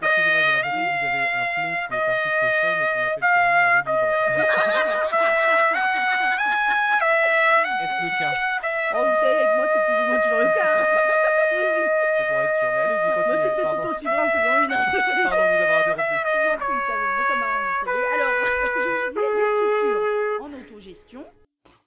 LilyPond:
\new Staff \with { instrumentName = "trumpet" } { \time 4/4 \tempo 4 = 94 dis''4 f''2 dis''4~ | dis''4 f''4 dis''2 | e''4 fis''4 gis''4 e''4 | fis''4. e''8 dis''2~ |
dis''1~ | dis''2 e''4 fis''4 | dis''4 e''8 dis''8 cis''2 | b'2 gis'2 | }